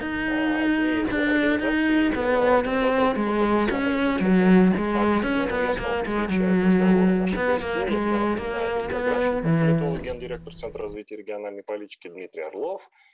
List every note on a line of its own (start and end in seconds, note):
0.00 1.04 D#4
1.11 1.59 D4
1.59 2.12 D#4
2.14 2.64 B3
2.64 3.15 C4
3.15 3.67 G#3
3.70 4.20 C#4
4.20 4.72 F#3
4.76 5.22 G#3
5.22 5.49 C#4
5.49 5.76 B3
5.78 6.04 A#3
6.06 6.28 G#3
6.28 7.33 F#3
7.35 7.60 B3
7.60 7.86 A#3
7.88 8.37 G#3
8.37 8.89 A#3
8.91 9.42 B3
9.42 9.94 E3